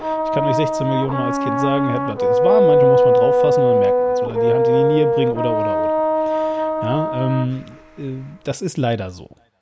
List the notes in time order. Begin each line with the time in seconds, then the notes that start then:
0.00 D#4
1.11 C#4
2.15 B3
4.30 A#3
5.35 D#4